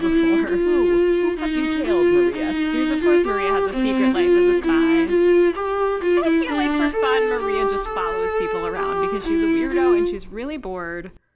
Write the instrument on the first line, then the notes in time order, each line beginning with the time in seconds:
viola
0.00 E4
0.47 F4
1.37 D#4
1.86 F4
2.34 D#4
3.01 F4
3.24 G4
3.72 C4
4.14 F4
4.64 E4
5.07 F4
5.54 G4
6.01 F4
6.23 E4
6.48 D4
6.93 A4
7.39 G4
7.85 A4
8.75 G4
9.25 E4
9.70 F4